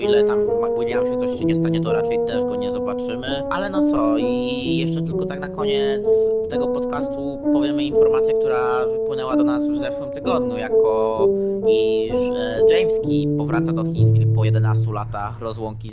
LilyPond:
\new Staff \with { instrumentName = "tuba" } { \time 4/4 \tempo 4 = 129 gis4 ais4 b4 e4 | ais4 b2 cis'4 | d'4 b4 e4 fis4 | gis4 a4 b4 cis'4 |
d'4 a2. | d'4 cis'4 b4 a4 | g4 a4 b4 a4 | d4 e4 a,2 | }